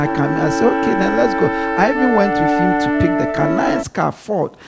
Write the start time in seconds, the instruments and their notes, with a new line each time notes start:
0.00 bassoon C#4, clarinet E4, oboe A4, flute G5
1.93 bassoon D4, clarinet D4, flute F#5
2.91 flute E5
3.34 bassoon C#4, clarinet E4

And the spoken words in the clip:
I can. I said, okay, then let's go. I even went with him to pick the car. Nice car, Ford.